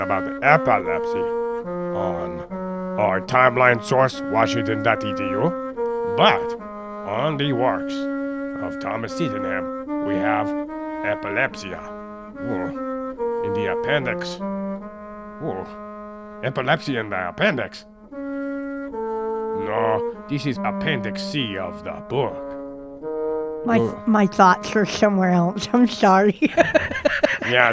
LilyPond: \new Staff \with { instrumentName = "bassoon" } { \time 4/4 \tempo 4 = 73 cis'8 c'8 ais4 f4 fis4 | gis4 cis'4 c'4 ais4 | gis4 cis'2 c'4 | d'4 dis'4 gis4 cis'8 c'8 |
ais4 f8 g8 gis2~ | gis2 cis'4 a4 | ais8 gis8 g4 gis4 cis4 | dis4 gis2. | }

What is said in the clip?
about the epilepsy on our timeline source, Washington.edu, but on the works of Thomas Sydenham, we have epilepsia. Oh, in the appendix. Oh, epilepsy in the appendix. No, this is Appendix C of the book. My Ugh. my thoughts are somewhere else. I'm sorry. Yeah,